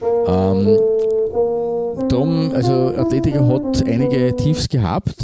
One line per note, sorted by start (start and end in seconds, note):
0.01 0.64 A#3
0.64 1.29 A3
1.32 1.96 A#3
1.96 2.62 C4
2.62 2.95 F4
2.97 3.30 E4
3.31 3.63 D4
3.63 3.96 C4
3.99 4.62 B3